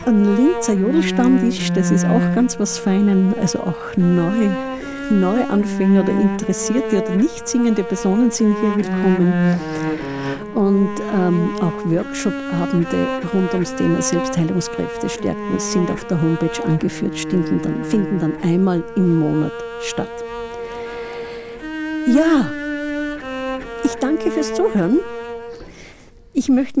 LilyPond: \new Staff \with { instrumentName = "cello" } { \time 4/4 \tempo 4 = 75 ais4 fis4 f4 ais4~ | ais4 c'4 cis'4 g4 | a4 ais4. gis8 fis8 f8 | dis8 cis8 gis2 cis'4 |
c'8 ais8 c'4 ais4 gis4 | ais4 dis2 ais4~ | ais2. dis'4 | d'4 c'8 ais8 a4 ais4 | }